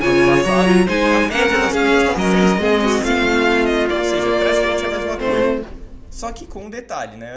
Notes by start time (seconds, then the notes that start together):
0.00 C#3 F4 C#5 G#5
0.44 F#3 F#4 A#5
0.66 F4
0.85 G#3 D#4 C5 G#5
1.29 A#3 C#4 A#4 F#5
1.51 C4
1.71 C#4 G#4 F5
2.15 F#3 A#4 D#5
2.57 G#3 C4 G#4
2.83 F#4
3.03 A3 F4 F5
3.65 D#5
3.89 A#3 D5
5.18 A3 C4 C5